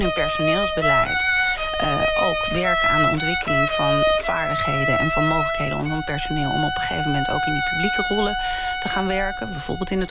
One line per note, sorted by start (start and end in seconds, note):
0.01 0.81 D#5
0.81 1.05 E5
1.05 1.57 F#5
1.57 2.63 D#5
2.63 3.16 E5
3.17 3.43 F#5
3.46 3.69 E5
3.69 4.22 D#5
4.22 5.82 E5
5.85 10.08 F#5